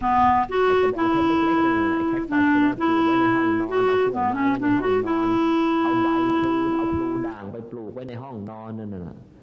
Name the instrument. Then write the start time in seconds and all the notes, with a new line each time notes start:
clarinet
0.01 B3
0.48 F#4
0.94 E4
2.28 D4
2.77 E4
3.68 F#4
4.11 B3
4.33 C#4
4.59 D4
4.80 F#4
5.03 E4